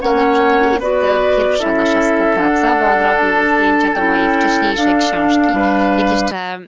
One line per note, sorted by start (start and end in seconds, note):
0.00 0.80 A#3
0.00 0.80 C#4
0.00 0.79 C#5
0.00 0.79 F#5
0.79 1.59 B3
0.79 1.59 F#4
0.79 1.58 B4
0.79 1.60 D5
1.58 2.38 C#4
1.58 2.37 E4
1.58 5.53 A4
1.58 2.39 E5
2.37 3.95 D4
2.37 3.16 F#5
3.16 3.94 A5
3.94 4.74 C#4
3.94 4.75 E4
3.94 4.73 G5
4.75 5.52 D4
4.75 6.32 D4
4.75 6.32 F5
5.52 6.31 G3
5.52 6.32 B4